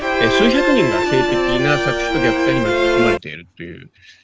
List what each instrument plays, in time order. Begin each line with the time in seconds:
0.00 cello E4, viola G4, violin C5 G5
0.52 cello F4, viola F4, violin A5
0.77 cello E4
1.04 cello D4, violin D5
1.32 cello C4
1.58 cello A#3, violin G5
2.09 viola E4, violin C5
2.64 cello A3, viola F4, violin F5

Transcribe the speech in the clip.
えー、数百人が性的な搾取と虐待に巻き込まれているという、